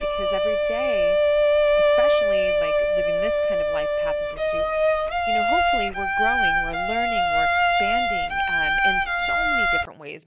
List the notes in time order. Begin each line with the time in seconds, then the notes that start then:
0.00 D5
4.37 D#5
5.10 F5
5.93 G5
6.72 F5
8.29 G5
9.05 F5